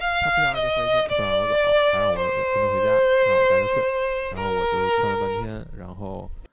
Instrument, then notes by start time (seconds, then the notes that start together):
violin
0.00 F5
0.54 D#5
1.09 D5
2.16 C5
4.36 A#4